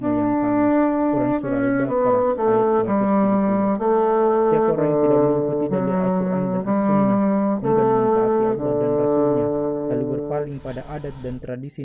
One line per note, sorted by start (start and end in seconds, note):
0.00 1.41 D4
1.41 1.87 C#4
1.87 2.35 B3
2.36 2.84 A3
2.86 3.78 G3
3.78 4.74 A3
4.74 5.69 D3
5.69 6.64 F#3
6.64 7.59 G3
7.62 8.56 A3
8.56 10.47 D3